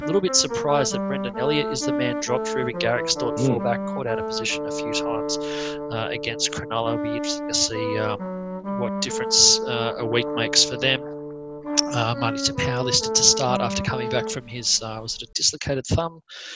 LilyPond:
\new Staff \with { instrumentName = "bassoon" } { \time 4/4 \tempo 4 = 134 d'8 c'8 ais8 a8 g4 a4 | d'4 a4 f8 e8 d4 | g4 a4 d2~ | d2.~ d16 d'8.~ |
d'4~ d'16 b4 fis4 g8.~ | g16 a2 d4.~ d16~ | d2 d'4 cis'4 | b4 a4 g4 a4 | }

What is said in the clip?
A little bit surprised that Brendan Elliott is the man dropped. Reuben Garrick still at mm. fullback, caught out of position a few times uh, against Cronulla. It'll be interesting to see um, what difference uh, a week makes for them. Uh, Marty Taupau listed to start after coming back from his, uh, was it a dislocated thumb?